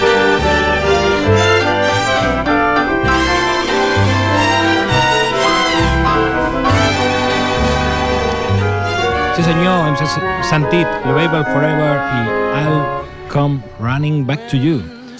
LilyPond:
<<
  \new Staff \with { instrumentName = "clarinet" } { \time 4/4 \tempo 4 = 147 g'4 d''2 c''4 | d''4 e''4 f''4 g''4 | a''4 g''4 a''4 g''4 | fis''4 e''8 fis''8 g''4 fis''4 |
e''4 dis''2.~ | dis''4 f''4 fis''4 gis''4~ | gis''4 ais''4 gis''4 fis''4~ | fis''4 f''4 dis''4 cis''4 | }
  \new Staff \with { instrumentName = "oboe" } { \time 4/4 d'4 a'4 ais'4 a'4 | g'2 d''4 c''4~ | c''4 b'4 c''4 b'4~ | b'2. c''8 b'8~ |
b'8 a'8 b'2.~ | b'2 cis''4 dis''4 | cis''2 b'4 ais'4 | gis'1 | }
  \new Staff \with { instrumentName = "trombone" } { \time 4/4 ais4 d'4 g'4 e'4 | d'4 c'8 b16 e'16 a'4 g'4 | f'8 e'8 d'4 e'2 | dis'4 e'2~ e'8 dis'8 |
e'4 fis'2.~ | fis'4 gis'4 fis'2 | f'4 fis'8 f'8 dis'4 cis'4 | dis'4 cis'4 c'4 f'4 | }
  \new Staff \with { instrumentName = "tuba" } { \time 4/4 g4 fis4 g4 a4 | b4 c'4 d'4 e'4 | f'4 g'4 c'8 d'8 e'4 | b8 a8 g8 fis8 e4 a8 b8 |
c'4 b2. | ais4. gis8 ais4 b4 | cis'4 fis4 gis4 ais4 | c'4 cis'4 gis4 cis4 | }
>>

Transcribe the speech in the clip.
Sí senyor, hem sentit Lovable Forever i I'll Come Running Back to You.